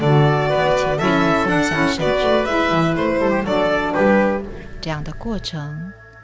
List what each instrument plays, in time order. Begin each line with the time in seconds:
0.00 double bass D3, saxophone F#4, oboe A4, violin D5
0.49 double bass B3, oboe B4
0.97 double bass C#4, saxophone E4, oboe A4, violin E5
1.45 saxophone D4, double bass D4, violin F#5
1.70 double bass C#4, saxophone E4
1.97 double bass B3, saxophone F#4, oboe B4, violin D5
2.22 double bass A3
2.45 double bass G#3, saxophone E4, violin E5
2.71 double bass E3
2.95 double bass A3, violin C5
3.18 double bass G3, oboe A4
3.30 oboe G4
3.44 double bass F#3, saxophone D4, oboe A4, violin D5
3.92 double bass G3, oboe G4, violin B4